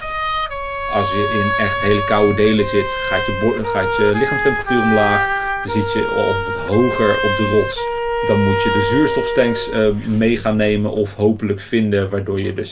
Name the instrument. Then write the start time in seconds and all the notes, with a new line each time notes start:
oboe
0.00 D#5
0.49 C#5
2.57 C5
3.63 A#4
4.13 G#4
4.65 G4
5.68 A#4
6.71 C5
7.75 A#4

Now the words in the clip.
Als je in echt hele koude delen zit, gaat je, gaat je lichaamstemperatuur omlaag. Zit je al wat hoger op de rots. Dan moet je de zuurstofstanks eh, mee gaan nemen of hopelijk vinden, waardoor je dus